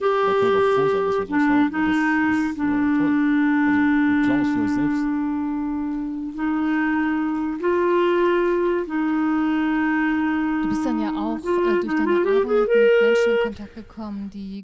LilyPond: \new Staff \with { instrumentName = "clarinet" } { \time 4/4 \tempo 4 = 142 g'2. d'4 | dis'2 d'2~ | d'1~ | d'2. dis'4~ |
dis'2 f'2~ | f'4 dis'2.~ | dis'2. f'4 | dis'8 f'8 g'8 gis'8 ais'2 | }